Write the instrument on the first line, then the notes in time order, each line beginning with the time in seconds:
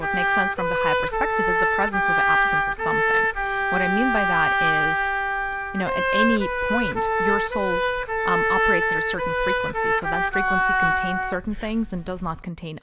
oboe
0.00 G4
0.57 B4
1.11 A4
1.91 G4
2.78 A4
3.34 G4
5.85 C5
6.39 B4
6.94 A4
7.50 B4
8.07 A4
9.17 B4
9.73 A4
10.03 G4
10.31 F#4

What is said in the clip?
what makes sense from the higher perspective is the presence or the absence of something. What I mean by that is, you know, at any point your soul um, operates at a certain frequency. So that frequency contains certain things and does not contain